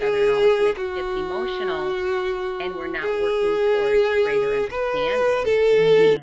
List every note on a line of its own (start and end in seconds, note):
0.00 0.75 G#4
0.77 3.00 F#4
3.00 4.69 G#4
4.70 5.44 B4
5.44 6.17 A4